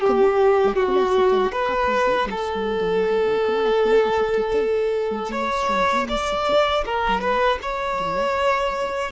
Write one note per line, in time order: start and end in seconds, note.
0.00 0.76 G4
0.76 1.52 F#4
1.52 2.28 B4
2.30 5.31 A4
5.31 6.07 C#5
6.08 6.84 D5
6.85 7.20 A#4
7.20 7.58 B4
7.62 9.11 C#5